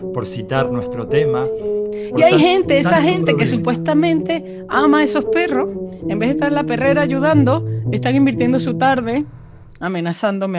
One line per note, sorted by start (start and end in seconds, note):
0.00 0.52 F#3
0.55 1.07 B3
1.08 1.59 A3
1.59 2.10 G#3
2.10 2.63 B3
2.63 4.17 E3
4.17 4.69 F#3
4.71 5.23 G#3
5.24 5.50 A3
5.50 5.73 G3
5.73 5.99 F#3
6.01 6.25 E3
6.25 6.78 D#3
6.83 7.32 E3
7.32 7.84 A2
7.85 8.33 B2
8.33 8.85 E3